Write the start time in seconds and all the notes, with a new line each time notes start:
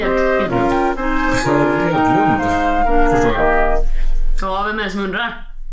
0.00 C4 G4 C5 D#5
0.46 C#4 F4 A#4 F5
0.70 G5
0.95 C4 D#4 C5 G#5
1.41 D4 F4 A#4
1.90 D#4 G5
2.38 G#3 C5 F5
2.85 A#3 D4 A#4
3.11 G#4
3.32 D#3 A#3 G4 D#5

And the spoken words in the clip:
Ed, Edlund. Herr Edlund, förstår jag. Ja, vem är det som undrar?